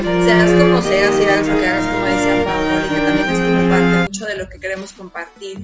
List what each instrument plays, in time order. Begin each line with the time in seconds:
0.00 cello F3, viola F4, violin A#4 D5
0.45 violin G#4
0.81 cello D#3, viola A#3, violin G4 D#5
1.28 viola D#4
1.45 violin G#4 F5
1.65 cello A#2, violin A#4
2.05 viola D4
2.46 cello D#3, viola D#4, violin G5
2.88 viola D4
3.25 cello F3, viola C4, violin G#4
3.70 violin F5